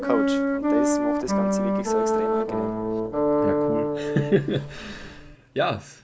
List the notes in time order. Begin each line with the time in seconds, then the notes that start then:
0.00 C#4
0.61 D4
1.27 G3
1.84 A3
2.47 A2
3.11 D3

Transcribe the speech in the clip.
Coach und das macht das Ganze wirklich so extrem angenehm. Ja, cool. ja,